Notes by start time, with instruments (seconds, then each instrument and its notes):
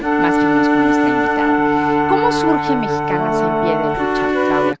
0.00 cello D4, clarinet D4, saxophone A4, trumpet F#5
1.58 cello D3
3.15 clarinet A3
3.96 cello D4, clarinet F#4
4.33 saxophone B4